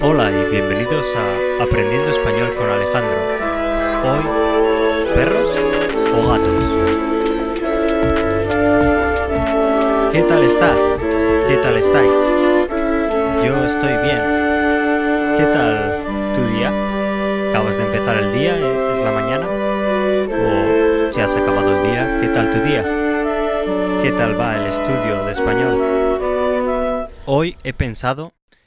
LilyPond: <<
  \new Staff \with { instrumentName = "clarinet" } { \time 4/4 \tempo 4 = 71 d''2 cis''4 d''4 | e''4 d''8 cis''8 b'8 cis''8 a'4~ | a'4 e''4 f''4 e''4 | d''4 cis''4 d''4 e''4 |
fis''2. d''4~ | d''2 e''4 d''4 | c''4 g''2 fis''8 e''8 | d''4 e''4 fis''8 e''8 d''8 e''8 | }
  \new Staff \with { instrumentName = "viola" } { \time 4/4 a'4 b'4 cis''4 b'4~ | b'4 a'4 gis'4 e'4~ | e'4 a'2~ a'8 g'8 | f'8 g'8 a'4 d'4 a'4~ |
a'2. b'4~ | b'2 c''4 b'4 | a'4 g'4 a'2~ | a'4 b'4 fis'2 | }
  \new Staff \with { instrumentName = "viola" } { \time 4/4 fis'1 | e'2~ e'8 d'8 cis'4~ | cis'4 e'4 d'4 cis'4 | d'4 e'8 fis'16 g'8. f'8 e'8 cis'8 |
d'1 | g'2.~ g'8 fis'8 | e'4 d'4 e'4 d'4~ | d'2 cis'4 b4 | }
  \new Staff \with { instrumentName = "bassoon" } { \time 4/4 d'4 b4 ais4 b8 a8 | gis4 a4 e4 a4~ | a4 cis'4 d'4 a4 | ais4 a4 b4 cis'8 a8 |
d'2 d4 g4~ | g2 c'4 g4 | a4 b4 cis'4 d'4 | fis4 gis4 ais4 b4 | }
>>